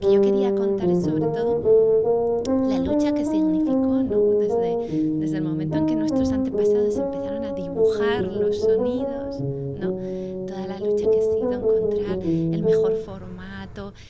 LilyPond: \new Staff \with { instrumentName = "tuba" } { \time 4/4 \tempo 4 = 147 g2 f8 dis8 ais4 | a4 ais4 c'4 d'4 | dis'4 c'4 gis4 ais4 | dis2 dis'4 c'4 |
gis4 cis'2 a8 gis8 | fis8 gis8 a8 b8 cis'4 cis4 | fis2~ fis8 gis8 a4 | b8 a8 gis8 fis8 e4 a4 | }